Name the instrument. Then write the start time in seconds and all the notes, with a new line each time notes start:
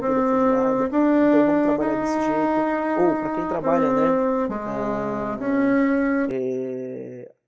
bassoon
0.00 C4
0.91 D4
1.80 D#4
3.62 C4
4.49 G#3
5.39 C#4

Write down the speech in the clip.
o dia da feijoada, então vamos trabalhar desse jeito? Ou, para quem trabalha, né, uh, é,